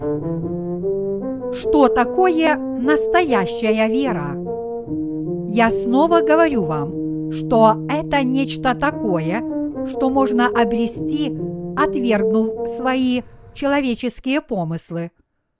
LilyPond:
\new Staff \with { instrumentName = "tuba" } { \time 4/4 \tempo 4 = 148 d8 e8 f4 g4 c'8 b8 | a4 b4 c'4 a4 | ais4 a4 f4 ais4 | dis4 f4 g4 a4 |
ais4 dis2.~ | dis2 dis'4. d'8 | c'8 ais8 gis4 ais4 dis4 | f4 g4 a4 ais4 | }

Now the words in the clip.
Что такое настоящая вера? Я снова говорю вам, что это нечто такое, что можно обрести, отвергнув свои человеческие помыслы.